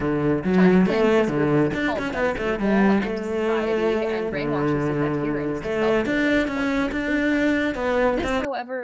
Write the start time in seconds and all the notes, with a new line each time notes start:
0.00 D3
0.44 F#3
0.86 A3
1.28 D3
1.73 D4
1.98 C#4
2.13 B3
2.37 A3
2.59 G3
3.03 A3
4.32 D3
5.63 A3
6.05 D4
6.47 C#4
6.91 D4
7.75 B3
8.23 C4